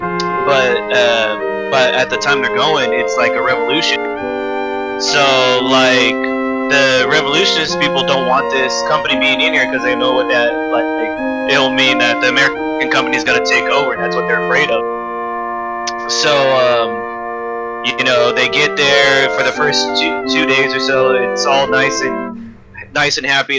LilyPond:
<<
  \new Staff \with { instrumentName = "trumpet" } { \time 4/4 \tempo 4 = 86 c''4. cis''8 dis''4 c''4 | f''2 g''4~ g''16 f''8. | e''2 f''4 gis''4 | ais''4 gis''2 g''4 |
gis''4 f''4 g''4 f''4 | dis''4 d''2.~ | d''2 e''4 f''4 | g''8 f''8 e''4 d''4 c''4 | }
  \new Staff \with { instrumentName = "horn" } { \time 4/4 gis'2 ais'4 gis'4 | c''4 ais'8 gis'8 g'2~ | g'2 gis'8 ais'8 c''4 | cis''4 dis''4 ais'2 |
c''4. ais'4. c''4 | a'4 ais'2.~ | ais'2. c''4 | g'2~ g'8 f'8 e'4 | }
  \new Staff \with { instrumentName = "trombone" } { \time 4/4 f'4 dis'2.~ | dis'8 c'8 d'2. | c'2. f'4~ | f'4 dis'4 f'4 dis'4~ |
dis'4 f'4 dis'8 d'8 c'4 | f'1~ | f'2 g'4 f'8 dis'8 | d'4 c'4 b4 c'8 e'8 | }
  \new Staff \with { instrumentName = "tuba" } { \time 4/4 f8 g8 gis4 g4 gis4 | a4 ais4 b2 | c'2 gis8 g8 f4 | ais4 c'4 d'4 dis'4 |
c'4 d'4 dis'4 a4 | f4 ais2.~ | ais2 a8 g8 a4 | b4 c'4 g4 a8 g8 | }
>>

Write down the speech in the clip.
but uh, but at the time they're going, it's like a revolution. So like the revolutionist people don't want this company being in here because they know what that like it'll mean that the American company is going to take over, and that's what they're afraid of. So, um, you know, they get there for the first two two days or so. It's all nice and nice and happy.